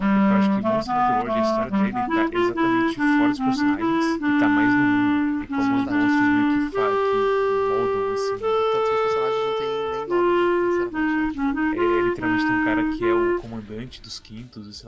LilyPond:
\new Staff \with { instrumentName = "clarinet" } { \time 4/4 \tempo 4 = 143 g4. a8 b4 a4 | g8 b8 e'8 f'8 e'4 d'4 | c'8 d'8 e'4 d'2~ | d'4 cis'4 d'2 |
g'1 | a'1 | f'2 dis'4 cis'8 dis'8 | f'4 dis'2 f'4 | }